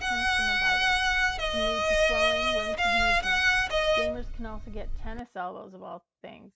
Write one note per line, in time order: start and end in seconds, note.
0.00 1.38 F#5
1.38 2.77 D#5
2.77 3.22 F5
3.22 3.68 F#5
3.70 4.16 D#5